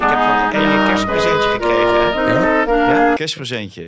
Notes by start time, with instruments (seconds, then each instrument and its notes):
0.00 bassoon G#3, clarinet B3, oboe D#4, flute G#4
0.51 bassoon G3, clarinet D#4, oboe A#4, flute D#5
1.06 bassoon G#3, clarinet G#4, oboe B4
1.58 bassoon A#3, clarinet F4, oboe A#4, flute D5
2.12 bassoon C4, clarinet D#4, flute D#5
2.42 oboe A4
2.65 bassoon A#3, clarinet D4, oboe A#4, flute F5
2.94 oboe G#4